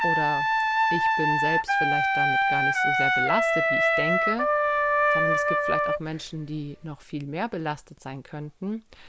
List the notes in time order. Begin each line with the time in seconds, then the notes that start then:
0.00 A5
1.67 G5
2.74 F#5
3.28 E5
4.38 D5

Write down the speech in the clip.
oder ich bin selbst vielleicht damit gar nicht so sehr belastet, wie ich denke, sondern es gibt vielleicht auch Menschen, die noch viel mehr belastet sein könnten,